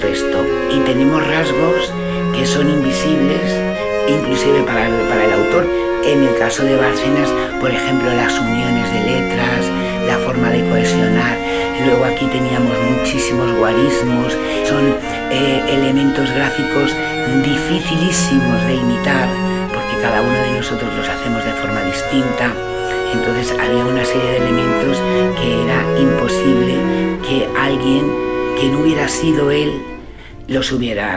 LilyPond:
<<
  \new Staff \with { instrumentName = "violin" } { \time 4/4 \tempo 4 = 64 cis''2. dis''4~ | dis''4 f''4 cis''4 dis''4 | f''2 dis''4 f''4~ | f''4. dis''8 cis''4 dis''4 |
f''4 fis''2 gis''4 | ais''4 gis''4 f''2 | fis''4 dis''4 e''8 dis''8 cis''4~ | cis''4 b'2. | }
  \new Staff \with { instrumentName = "violin" } { \time 4/4 gis'4 ais'8 c''8 cis''2 | c''8 ais'8 c''4 ais'4 gis'8 fis'8 | f'4 ais'2 a'4 | ais'4 c''4 ais'4. gis'8 |
ais'2. cis''4~ | cis''4 c''4 cis''2~ | cis''4 b'2. | ais'4 fis'2. | }
  \new Staff \with { instrumentName = "viola" } { \time 4/4 f'4. fis'8 gis'4 ais'4 | gis'8 fis'8 f'2 dis'4 | cis'2 c'8 ais8 c'4 | cis'4 c'4 f'4 dis'4 |
ais4 dis'2 gis'4~ | gis'1 | fis'2 e'8 fis'8 gis'4 | fis'8 e'8 dis'2. | }
  \new Staff \with { instrumentName = "cello" } { \time 4/4 cis'8 c'8 ais4 f4 fis4 | gis4 a4 ais4 c'4 | cis'4 fis2 f4 | ais4 a4 ais4 c'4 |
d'4 dis'4 dis4 f4 | fis4 gis4 cis'4. b8 | ais4 b8 ais8 gis8 fis8 e4 | fis4 b,2. | }
>>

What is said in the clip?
resto y tenemos rasgos que son invisibles inclusive para el, autor. En el caso de Bárcenas, por ejemplo, las uniones de letras, la forma de cohesionar. Luego aquí teníamos muchísimos guarismos. Son eh, elementos gráficos dificilísimos de imitar porque cada uno de nosotros los hacemos de forma distinta. Entonces había una serie de elementos que era imposible que alguien que no hubiera sido él los hubiera